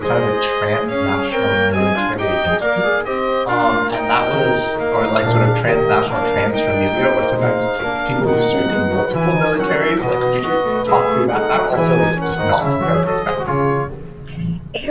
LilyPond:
<<
  \new Staff \with { instrumentName = "oboe" } { \time 4/4 \tempo 4 = 138 dis''2 f''4 g''4 | gis''4 g''4 f''4 dis''4 | f''4 g''2 f''4~ | f''4 dis''4 f''4 g''4~ |
g''4 f''2 fis''4~ | fis''4 gis''4 fis''8 e''8 dis''4~ | dis''4 e''4 fis''4 gis''4 | fis''4 e''4 dis''4 cis''4 | }
  \new Staff \with { instrumentName = "horn" } { \time 4/4 c''2 cis''2 | dis''8 f''8 dis''4 d''4 c''4 | ais'1~ | ais'8 gis'8 g'4 ais'2 |
c''2 ais'2 | b'2 ais'4 fis'4 | b'2 a'4 gis'4 | ais'8 c''8 cis''4. c''8 gis'4 | }
  \new Staff \with { instrumentName = "trombone" } { \time 4/4 gis'2. ais'4 | gis'8 f'8 g'8. gis'16 ais'8 gis'8 g'4 | f'4 dis'2. | d'4 ais4 d'4 dis'4~ |
dis'2 d'4 dis'4~ | dis'4 e'8 dis'8 cis'4 b4 | fis'4 gis'4 dis'4 e'8 dis'8 | cis'8 dis'8 e'8 fis'16 gis'16 a'8 gis'16 fis'16 f'4 | }
  \new Staff \with { instrumentName = "double bass" } { \time 4/4 gis2 cis'4 c'8 ais8 | c'8 d'8 dis'4 ais4 c'4 | d'4 dis'4 dis4 ais4 | ais,4 dis4 ais4 dis'8 d'8 |
c'8 ais8 gis4 ais4 dis4 | gis8 fis8 e4 fis4 b,4 | b8 a8 gis8 a8 gis8 fis8 e4~ | e8 dis8 cis8 e8 fis8 gis8 cis4 | }
>>